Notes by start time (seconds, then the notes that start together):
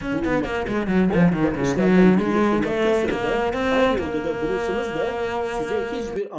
0.01 C#4
0.24 B3
0.44 A#3
0.68 G#3
0.87 F#3
1.13 F3
1.32 D#3
1.55 C#3
1.77 F#3
2.18 G#3
2.64 A3
3.10 A#3
3.53 C4
3.98 A#3